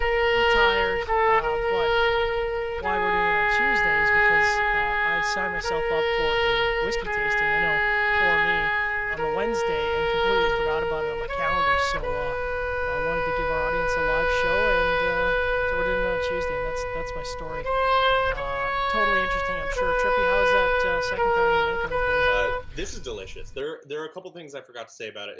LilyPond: \new Staff \with { instrumentName = "oboe" } { \time 4/4 \tempo 4 = 85 ais'4. a'8 ais'2 | gis'1 | ais'2 gis'2~ | gis'4 ais'2. |
cis''4 b'2.~ | b'1~ | b'4 c''4 cis''2 | b'2 ais'4 b'4 | }